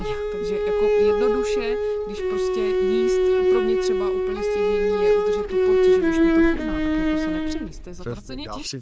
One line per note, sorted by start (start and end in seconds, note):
0.00 2.18 G#4
2.18 4.35 F#4
4.35 5.44 G#4
5.49 6.01 F#4
6.01 6.56 E4
6.57 7.66 D#4